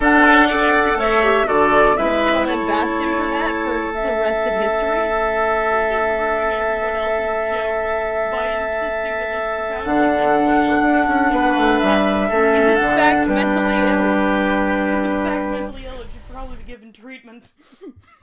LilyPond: <<
  \new Staff \with { instrumentName = "flute" } { \time 4/4 \tempo 4 = 122 fis''2 e''4 d''4 | e''4 cis''2. | e''1~ | e''1~ |
e''1 | fis''1 | e''2 fis''4 b'4~ | b'1 | }
  \new Staff \with { instrumentName = "oboe" } { \time 4/4 a'4 d''4 cis''4 a'4 | b'4 a'2.~ | a'1~ | a'1~ |
a'1~ | a'2. b'4~ | b'4 a'2 g'4~ | g'1 | }
  \new Staff \with { instrumentName = "clarinet" } { \time 4/4 d'4 a'4. g'8 fis'4 | e'1 | cis'1~ | cis'1~ |
cis'1 | d'1~ | d'4 cis'4 d'2~ | d'1 | }
  \new Staff \with { instrumentName = "bassoon" } { \time 4/4 d'2 a4 d4 | gis4 a2.~ | a1~ | a1~ |
a1 | d2 d'8 cis'8 b8 a8 | g4 a4 d4 g4~ | g1 | }
>>